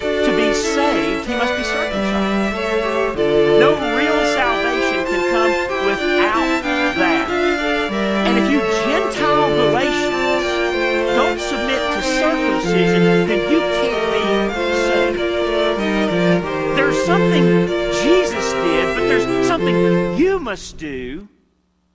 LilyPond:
<<
  \new Staff \with { instrumentName = "violin" } { \time 4/4 \tempo 4 = 95 d''4 e''4 fis''4 e''4~ | e''4 d''4 f''4 g''4 | a''4 g''4 a''8 g''4 f''8~ | f''8 e''2 d''4 a''8~ |
a''8 g''4 f''8 g''2 | f''4 d''4 dis''4 f''4 | d''4 dis''8 d''8 c''2 | d''4 e''2 c''4 | }
  \new Staff \with { instrumentName = "violin" } { \time 4/4 a'2 d''2 | cis''4 a'4 d''4. c''8~ | c''4. d''8 e''8 f''8 e''4 | d''4. cis''4 a'4 d''8~ |
d''4 c''4 d''4 c''8 ais'8 | a'4 ais'2 c''4 | ais'2. a'4 | ais'2 a'8 g'8 a'4 | }
  \new Staff \with { instrumentName = "viola" } { \time 4/4 fis'4 e'4 b'2 | a'8 g'8 f'4 a'4 g'4 | f'4 g'8 f'8 e'8 d'8 e'8 f'8 | a'8 ais'8 e'8 a'8 g'8 f'4.~ |
f'2~ f'8 dis'16 d'16 dis'4 | f'2 g'4 f'4~ | f'4 dis'8 f'8 g'4 f'4~ | f'4 g'4 f'8 e'8 f'4 | }
  \new Staff \with { instrumentName = "cello" } { \time 4/4 d'4 cis'4 b8 a8 g4 | a4 d4 d'4 e'4 | f'4 e'8 d'8 c'8 b8 cis'8 d'8~ | d'8 g4 a4 d4 d'8 |
c'8 ais8 a4 ais4 c'4 | f4 ais4 a8 g8 a4 | ais8 a8 g8 f8 dis4 f4 | ais4 c'4 c4 f4 | }
>>